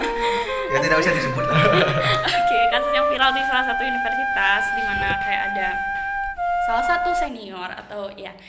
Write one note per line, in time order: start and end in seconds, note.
0.00 0.45 A#4
0.47 1.36 C5
1.36 1.80 D5
1.80 2.26 D#5
2.30 2.71 F5
2.71 3.16 D5
3.18 6.36 G5
6.36 7.27 F5